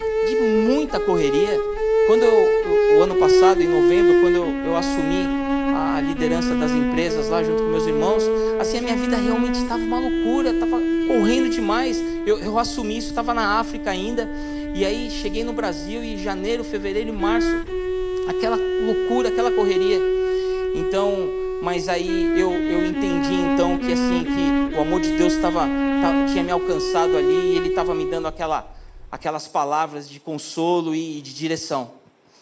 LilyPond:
\new Staff \with { instrumentName = "viola" } { \time 4/4 \tempo 4 = 68 a'4 gis'4 a'4 gis'8 fis'8 | f'4 cis'2 b4 | a2 b4 e'4~ | e'2 d'2~ |
d'2.~ d'8 e'8 | fis'1~ | fis'4 e'8 dis'8 cis'4 b8 cis'8 | dis'4 cis'4 fis'2 | }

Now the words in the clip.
de muita correria. Quando eu, o ano passado, em novembro, quando eu, eu assumi a, a, liderança das empresas lá junto com meus irmãos, assim a minha vida realmente estava uma loucura, estava correndo demais. Eu, eu assumi isso, estava na África ainda, e aí cheguei no Brasil e janeiro, fevereiro e março, aquela loucura, aquela correria. Então, mas aí eu, eu entendi então que assim que o amor de Deus estava tinha me alcançado ali e ele estava me dando aquela, aquelas palavras de consolo e de direção.